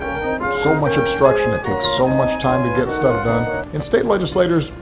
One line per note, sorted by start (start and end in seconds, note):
0.00 0.23 A#3
0.00 0.21 C#4
0.00 0.40 A#4
0.00 0.41 G5
0.21 0.43 C4
0.21 0.40 D#4
0.40 0.63 C#4
0.40 0.60 F4
0.40 0.81 G#4
0.40 0.82 F5
0.63 0.83 C4
0.63 0.84 D#4
0.83 1.24 A#3
0.83 1.23 C#4
0.83 1.23 A#4
0.83 1.24 G5
1.23 1.64 G#3
1.23 1.63 G#4
1.23 1.65 C5
1.23 1.64 G#5
1.63 2.04 A#3
1.63 1.83 F#4
1.63 2.05 C#5
1.63 2.04 A#5
1.83 2.02 F4
2.02 2.45 C4
2.02 2.42 D#4
2.02 2.45 D#5
2.02 2.86 G#5
2.45 2.86 C#4
2.45 2.85 F4
2.45 2.64 C#5
2.64 2.85 B4
2.85 3.05 D#4
2.85 3.05 F#4
2.85 3.26 A#4
2.85 3.64 F#5
3.05 3.26 C#4
3.05 3.27 F4
3.27 3.44 B3
3.27 3.64 D#4
3.27 3.46 B4
3.44 3.64 A#3
3.44 3.64 C#5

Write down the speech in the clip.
so much obstruction, it takes so much time to get stuff done, in state legislators,